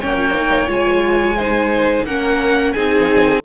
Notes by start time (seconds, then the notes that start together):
0.00 A#3 C#4 C#5 G5
0.34 D#4
0.67 G#3 F4 G#5
1.37 D#4 C5
2.04 A#3 C#4 A#4 F#5
2.72 C4 D#4 G#4 G#5